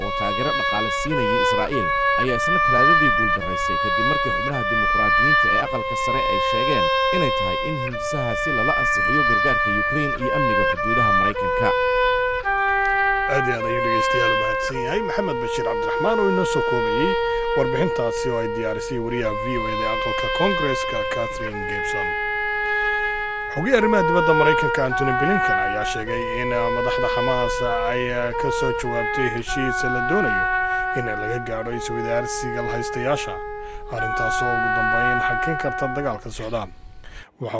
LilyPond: \new Staff \with { instrumentName = "oboe" } { \time 4/4 \tempo 4 = 53 cis''4 b'8 cis''8 d''4 cis''4 | d''4 c''2 d''4~ | d''4 c''8 d''8 b'4 g'4 | c''4 ais'2.~ |
ais'4 c''2 gis'4~ | gis'4 ais'4 fis'4 b'4~ | b'4 ais'8 gis'8 fis'2 | gis'2 fis'2 | }